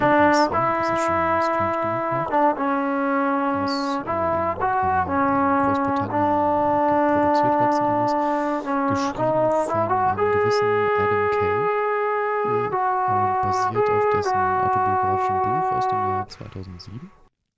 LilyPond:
\new Staff \with { instrumentName = "trombone" } { \time 4/4 \tempo 4 = 118 d'4 e'2.~ | e'8 d'8 cis'2. | e'4 fis'4 cis'2 | d'1~ |
d'4 cis'4 dis'4 e'8 fis'8 | gis'1~ | gis'4 fis'2 gis'4 | fis'1 | }